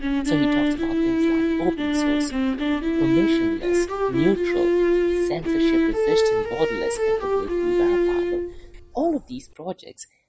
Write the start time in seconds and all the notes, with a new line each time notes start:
0.00 C#4
0.25 D4
0.78 E4
1.77 D4
2.31 C4
2.59 D4
2.81 E4
3.62 F4
3.88 G4
4.13 E4
4.34 F4
5.45 E4
5.93 A4
6.45 A#4
6.96 A4
7.20 G4
7.48 F4